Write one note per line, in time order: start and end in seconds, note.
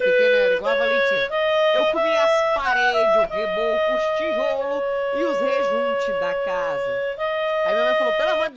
0.00 0.62 B4
0.65 1.30 C#5
1.30 1.94 D#5
1.94 2.59 E5
2.64 2.93 F#5
2.93 3.25 E5
3.29 4.57 D#5
4.57 7.17 C#5
7.17 8.48 D#5